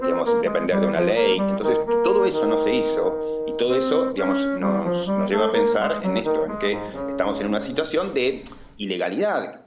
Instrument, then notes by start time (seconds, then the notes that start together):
bassoon
0.00 C4
0.25 A#3
0.44 G#3
0.72 G3
0.95 F3
1.15 A#3
1.37 G3
1.62 D#3
1.86 A#3
2.31 D#3
3.67 C4
4.16 C#4
4.60 G3
4.83 F3
5.06 G3
5.32 A3
5.52 A#3
5.79 G#3
6.02 F#3
6.23 D#3
6.47 G#3
6.71 G#2
6.92 C#3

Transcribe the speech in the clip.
digamos, depender de una ley. Entonces, todo eso no se hizo y todo eso, digamos, nos, nos lleva a pensar en esto, en que estamos en una situación de ilegalidad,